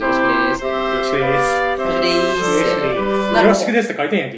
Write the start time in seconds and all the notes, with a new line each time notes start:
0.00 C3 E4 G4 C5
0.58 C4 G4 C5 E5
1.17 B3 D5 F5
1.77 C4 C5 E5
2.33 F3 A4
2.40 D5
2.93 G3 G4 B4
3.29 F4